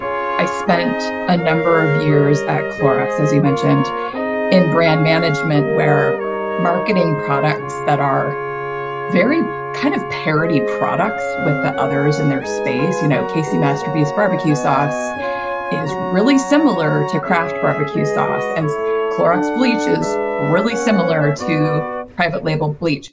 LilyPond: <<
  \new Staff \with { instrumentName = "trumpet" } { \time 4/4 \tempo 4 = 87 cis''4 dis''4 f''4 dis''4~ | dis''4 cis''4 dis''4 f''4 | dis''4 cis''4 c''4 cis''4~ | cis''2. dis''4 |
f''4 fis''4 gis''4 ais''4~ | ais''4 gis''2 ais''4~ | ais''4 e''4 dis''4 cis''4 | fis''4 e''4 fis''8. e''16 d''4 | }
  \new Staff \with { instrumentName = "horn" } { \time 4/4 gis'2 cis''2 | c''4 ais'4 gis'2 | ais'2 gis'2~ | gis'2. c''4 |
cis''2 b'4 ais'8 b'8 | cis''4 dis''4 cis''2~ | cis''2 b'4 a'4~ | a'4 b'4 cis''4 b'4 | }
  \new Staff \with { instrumentName = "trombone" } { \time 4/4 f'4 dis'4 ais'2 | gis'4 f'4 dis'4 cis'4 | ais4 dis'2 f'4~ | f'2. gis'4~ |
gis'4 cis'4 dis'8 f'8 fis'4~ | fis'2 f'4 fis'4~ | fis'4 gis'4. fis'8 e'4 | d'2 cis'4 fis'4 | }
  \new Staff \with { instrumentName = "tuba" } { \time 4/4 cis'4 c'4 ais8 gis8 g4 | gis4 ais4 c'4 cis'4 | g2 gis4 cis4~ | cis2. gis4 |
cis'8 c'8 ais4 gis4 fis8 gis8 | ais4 b4 cis'4 fis4~ | fis4 cis'4 gis4 a4 | d'4 gis4 ais4 b4 | }
>>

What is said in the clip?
I spent a number of years at Clorox, as you mentioned, in brand management, where marketing products that are very kind of parity products with the others in their space, you know, KC Masterpiece barbecue sauce is really similar to Kraft barbecue sauce, and Clorox bleach is really similar to private label bleach.